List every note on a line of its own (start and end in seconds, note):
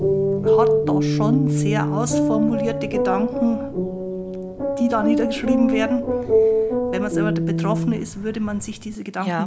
0.00 0.42 G3
0.43 0.83 A3
0.83 2.08 D3
2.10 2.50 D4
2.50 2.92 C#4
2.93 3.32 B3
3.32 3.73 C#4
3.75 4.58 F#3
4.59 5.01 C#4
5.01 5.18 D4
5.18 5.39 C#4
5.44 5.82 C4
5.82 6.02 C#4
6.06 6.27 B3
6.28 6.69 A3
6.69 7.10 B3
7.10 7.93 E3